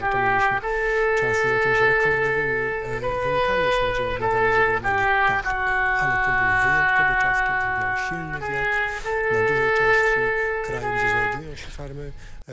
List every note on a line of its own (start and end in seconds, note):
0.00 0.60 G4
0.62 3.02 A4
3.02 4.19 B4
4.19 4.79 A4
4.83 5.43 G4
5.43 8.40 F#4
8.40 9.00 G#4
9.04 10.81 A4
10.81 11.41 G#4